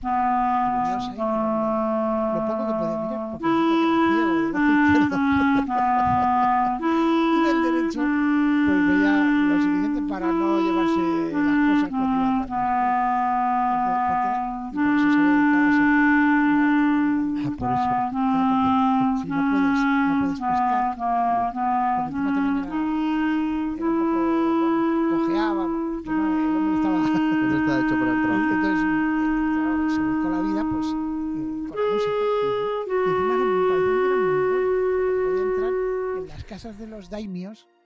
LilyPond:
\new Staff \with { instrumentName = "clarinet" } { \time 4/4 \tempo 4 = 53 b4 a2 e'4 | d'8 cis'8 b4 e'4 d'4~ | d'4 e'4 d'8 c'8 b4~ | b4 d'2~ d'8 b8 |
c'4 cis'4 b8 ais8 b8 cis'8 | dis'4 e'2 dis'4~ | dis'1 | gis'4 fis'2. | }